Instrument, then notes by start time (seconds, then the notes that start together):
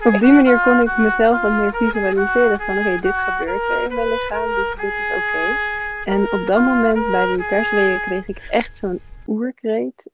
oboe
0.00 G#4
0.22 F#4
0.44 F4
0.85 F#4
1.31 F4
1.73 A#4
1.93 G#4
2.15 F#4
2.58 G#4
3.03 F#4
3.46 A#4
3.89 B4
4.32 A#4
4.77 G#4
6.07 A#4
6.53 F4
6.94 A#4
7.38 G#4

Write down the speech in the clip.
op die manier kon ik mezelf wat meer visualiseren van oké, dit gebeurt er in mijn lichaam, dus dit is oké. En op dat moment bij die persweeën kreeg ik echt zo'n oerkreet.